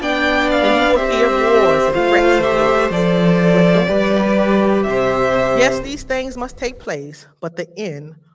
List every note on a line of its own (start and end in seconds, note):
0.00 0.94 B3
0.00 0.97 D4
0.00 0.95 D5
0.00 0.50 G5
0.50 0.95 F5
0.94 1.91 C4
0.94 1.93 G4
0.94 3.85 C5
0.94 1.92 E5
1.93 2.90 A3
1.93 2.42 F4
1.93 2.42 F5
2.42 2.90 G4
2.42 2.90 E5
2.90 3.86 F3
2.90 3.86 A4
2.90 4.82 D5
3.86 4.85 G3
3.86 5.80 G4
3.86 4.84 B4
4.82 5.82 C3
4.82 5.79 E5
4.89 5.85 C5